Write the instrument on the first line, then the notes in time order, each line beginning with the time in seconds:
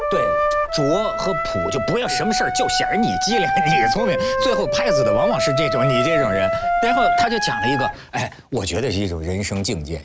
flute
0.00 D5
0.67 E5
2.00 F#5
3.29 G5
3.97 C5
4.64 D5
5.29 E5
6.59 F5
7.25 G#5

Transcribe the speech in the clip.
对拙和朴，就不要什么事儿就显着你机灵，你聪明，最后拍死的往往是这种你这种人。然后他就讲了一个，哎，我觉得是一种人生境界。